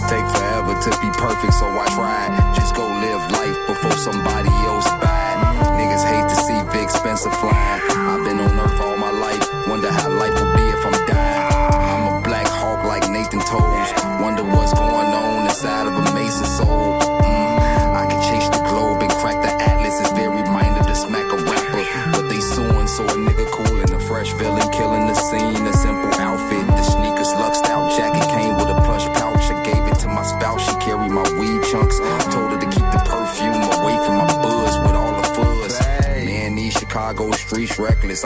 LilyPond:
\new Staff \with { instrumentName = "trombone" } { \time 4/4 \tempo 4 = 54 f'2. g'4 | f'8 e'8 d'4 e'8 f'8 g'4~ | g'4 a'4 d'4 e'4 | f'8 e'8 d'4 cis'4 d'4~ |
d'2. g'4~ | g'4 a'4 d'4 cis'4 | d'2. e'8 fis'8 | g'4 cis'8 fis'16 e'16 d'2 | }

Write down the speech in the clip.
Take forever to be perfect, so I tried. Just go live life before somebody else buy. Niggas hate to see Vic Spencer flying. I've been on earth all my life. Wonder how life will be if I'm dying. I'm a black hawk like Nathan Toews. Wonder what's going on inside of a Mason soul. Mm. I could chase the globe and crack the atlas. It's very minor to smack a rapper. But they suing, so a nigga cool in a fresh villain, killing the scene. A simple outfit. The sneakers luxed out jacket came with a plush pouch. I gave it to my spouse. She carried my weed chunks. Told her to keep the perfume away from my buzz with all the fuzz. Man, these Chicago streets reckless.